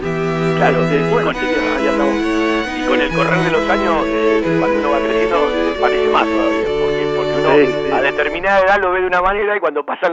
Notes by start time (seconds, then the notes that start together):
0.00 E3 B3 G4 E5
0.90 G#4
1.32 B3 D#4 B4 F#5
1.57 A3
1.77 G#3 E4 E5
1.99 F#5
2.20 A3 C#5
2.64 B3 D#4 B4
3.08 E3 E4 G#5
3.31 D#4 F#5
3.53 G#3 E4 E5
3.98 A3 C#5
4.21 A4
4.41 E3 G#4 B4
4.64 G#3 B4
4.85 A3 C#5
5.11 A4
5.29 B3 D4 D5
5.51 E4 G#4
5.74 A3 F#4 A4
6.18 E4 C#5
6.63 D3 F#4 D5